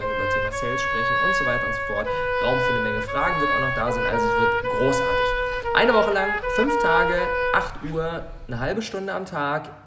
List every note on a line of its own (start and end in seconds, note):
0.00 0.51 C5
0.51 2.04 C#5
2.04 3.07 B4
3.07 3.83 C#5
3.86 4.11 B4
4.11 4.62 A#4
4.62 5.64 B4
5.64 6.15 A#4
6.15 6.41 G#4
6.42 6.66 B4
6.66 7.16 A#4
7.16 7.67 B4